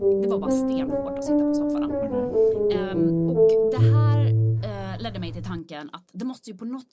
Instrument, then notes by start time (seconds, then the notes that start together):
tuba
0.00 G3
0.45 C4
0.88 C#4
1.26 D4
1.89 C#4
2.10 B3
2.32 A3
2.53 G#3
2.71 F#3
2.93 E3
3.34 A3
3.76 A2